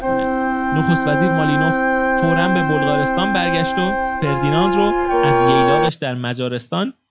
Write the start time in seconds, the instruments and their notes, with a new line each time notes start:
0.00 bassoon C4, clarinet E4, oboe C5, flute G5
4.19 bassoon F4, clarinet F4, flute G#5
5.07 bassoon A#3, oboe C#5, flute G5